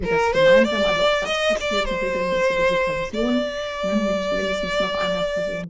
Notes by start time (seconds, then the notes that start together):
0.04 A#4
0.33 C5
0.63 D5
1.25 D#5
1.60 D5
1.85 C5
3.13 D5